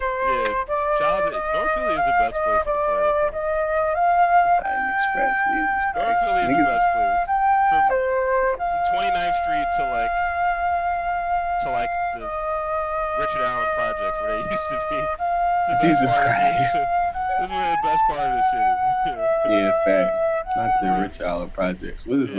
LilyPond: \new Staff \with { instrumentName = "flute" } { \time 4/4 \tempo 4 = 91 c''4 d''4 dis''4 f''8 dis''8 | d''4 dis''4 f''4 g''4~ | g''4 f''2 g''4 | c''4 f''2.~ |
f''2~ f''8 dis''4.~ | dis''2. f''4~ | f''2 fis''8 gis''8 a''8 fis''8~ | fis''4 e''2 fis''4 | }